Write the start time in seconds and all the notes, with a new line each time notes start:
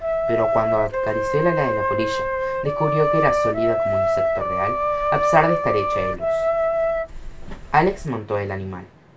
0.00 E5
0.91 C5
2.65 D5
3.53 E5
4.39 D5
6.19 E5